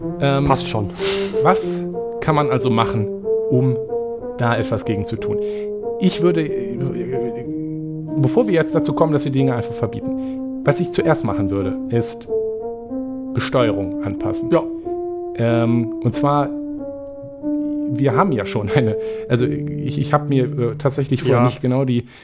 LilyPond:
\new Staff \with { instrumentName = "tuba" } { \time 4/4 \tempo 4 = 93 f4. g8 a8 f8 ais8 a8 | g4 a4 ais8 b8 c'8 ais8 | gis4 ais8 gis8 g8 f8 ais8 dis8~ | dis8 dis'4 d'4 ais4 c'8~ |
c'8 f'8 e'8 d'8 c'8 ais8 a8 ais8 | c'4 d'4 e'4 f'4 | e'4 d'4 cis'4 d'4 | g4 a4 d2 | }